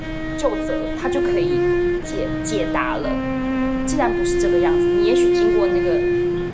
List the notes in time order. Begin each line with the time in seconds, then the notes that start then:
0.00 D#4
1.01 F4
2.02 D#4
3.01 C4
4.00 F4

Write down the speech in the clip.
就责，他就可以解解答了。既然不是这个样子，你也许经过那个